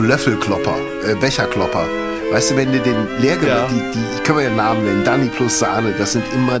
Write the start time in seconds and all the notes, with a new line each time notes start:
0.00 C#4 E4 G#4 C#5
0.43 C#3
0.88 C#4
1.11 A#4
1.31 B3 F#4 B4 D#5
1.54 A3
1.75 G#3 E4 E5
2.19 A3 A4 C5
2.63 B3 D4 G4 D5
3.05 C4 E5
3.73 F5
3.94 B3 D4 G5
4.39 C4 D#4 C5
4.83 D4 F4 F5
5.05 A#4
5.25 D#4 G5
5.81 D4
6.14 C4 C5 G#5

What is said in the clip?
Löffelklopper, äh, Becherklopper. Weißt du, wenn du den leer gemacht, Ja. die, die, ich kann mir ja Namen nennen, Danny plus Sahne, das sind immer